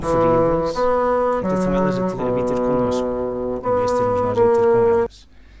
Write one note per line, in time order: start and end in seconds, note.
0.01 0.73 E3
0.74 1.42 B3
1.42 2.14 F#3
2.17 3.61 B2
3.62 4.34 B3
4.34 5.06 A#3